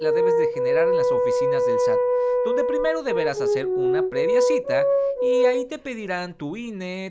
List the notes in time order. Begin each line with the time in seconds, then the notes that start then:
0.00 A#4
0.53 B4
3.06 A#4
3.33 G#4
3.59 F#4
4.11 B4
4.64 C#5
5.16 B4